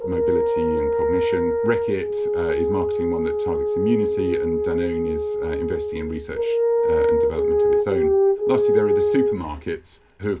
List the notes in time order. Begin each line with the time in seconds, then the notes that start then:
0.00 A#4
1.98 G#4
6.35 A#4
7.35 G#4
7.87 G4
8.37 G#4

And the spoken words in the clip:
mobility and cognition. Reckitt uh, is marketing one that targets immunity, and Danone is uh, investing in research uh, and development of its own. Lastly, there are the supermarkets, who, of